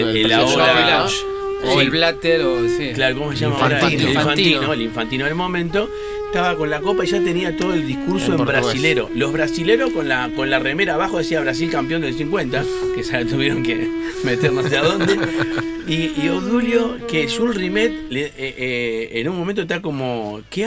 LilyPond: \new Staff \with { instrumentName = "viola" } { \time 4/4 \tempo 4 = 106 e'4 g'2. | f'4 dis'2.~ | dis'2 gis'2 | fis'8 f'8 dis'4 cis'4 gis'8 fis'8 |
e'2 dis'4 e'4~ | e'2 fis'4 e'4~ | e'4 fis'4 e'2 | dis'8 cis'8 b4 ais4 dis'4 | }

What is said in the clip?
el presidente ahora-. O Sí. el Blatter, o sí. Claro, ¿cómo se llama Infantino. ahora? El Infantino. el infantino del momento. Estaba con la copa y ya tenía todo el discurso En brasilero. Los brasileros con la con la remera abajo decía Brasil campeón del 50, que se tuvieron que meter no sé a dónde. Y, y Odulio, que Jules Rimet le- eh, eh, en un momento está como, ¿qué